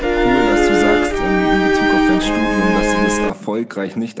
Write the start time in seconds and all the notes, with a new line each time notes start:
0.00 D4 F4 A#4 F5
0.56 G#4
1.10 D#4 G4 G5
2.20 G#3 C5 G#5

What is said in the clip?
cool, dass du sagst ähm, in Bezug auf dein Studium, dass du das erfolgreich nicht